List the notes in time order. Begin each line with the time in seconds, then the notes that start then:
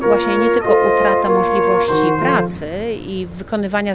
0.00 A#3 F4 A#4 C#5
0.61 A3 F4 C5 D#5
1.25 A#3 A#4 C#5
1.87 D#3 F#4 C5
2.18 F3 F4 A4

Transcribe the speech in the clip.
właśnie nie tylko utrata możliwości pracy i wykonywania